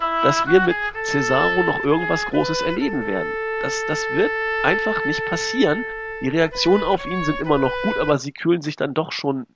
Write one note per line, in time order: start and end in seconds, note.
0.00 0.46 E4
0.46 0.68 F#4
0.68 0.91 G#4
0.94 1.87 A4
1.89 2.33 G#4
2.33 2.79 B4
2.80 6.51 A4
6.51 6.97 B4
6.97 7.44 C#5
7.44 8.13 B4